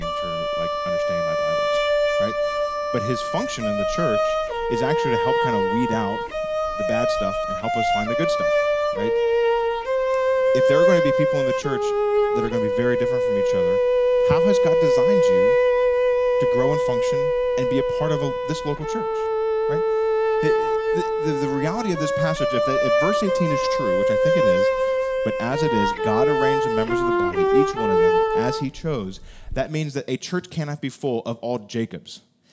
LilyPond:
\new Staff \with { instrumentName = "violin" } { \time 4/4 \tempo 4 = 67 d''1 | dis''4 ais'2 dis''4~ | dis''8 f''8 d''4 ais'4 c''4~ | c''4 gis'4 b'2~ |
b'1~ | b'4 a'2.~ | a'8 cis''8 d''4 c''2~ | c''8 ais'8 a'4 f'8 g'8 a'4 | }